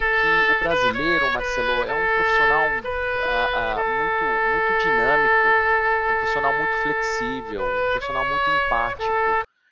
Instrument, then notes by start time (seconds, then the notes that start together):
oboe
0.00 A4
0.69 B4
0.93 C#5
1.39 B4
1.87 A4
2.83 B4
3.76 A4
7.58 B4
8.01 C#5
8.98 A4